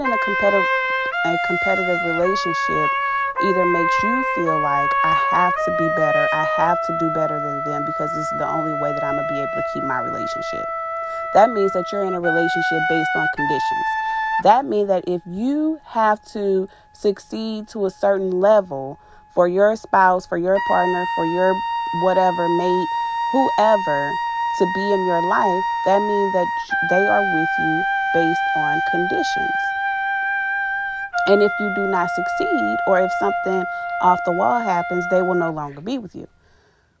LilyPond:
\new Staff \with { instrumentName = "trumpet" } { \time 4/4 \tempo 4 = 54 c''4 f''4 cis''4 c''4 | cis''4 dis''4 e''2~ | e''2. fis''4 | a''4 gis''2.~ |
gis''2~ gis''8 ais''4.~ | ais''1 | g''1 | f''1 | }